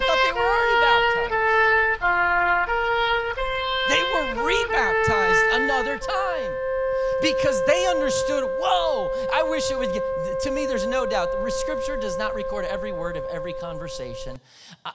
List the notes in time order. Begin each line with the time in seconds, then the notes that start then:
0.00 C5
0.35 A#4
1.30 A4
2.01 F4
2.67 A#4
3.36 C5
4.35 A#4
4.68 A4
6.00 C5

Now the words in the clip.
thought they were already baptized. They were rebaptized another time because they understood whoa i wish it would get, to me there's no doubt scripture does not record every word of every conversation